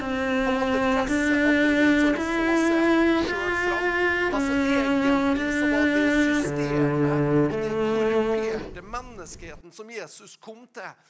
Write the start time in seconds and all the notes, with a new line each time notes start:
0.00 C4
1.07 D4
2.16 E4
3.27 F4
4.31 C#4
5.36 D4
6.45 D3
7.50 A3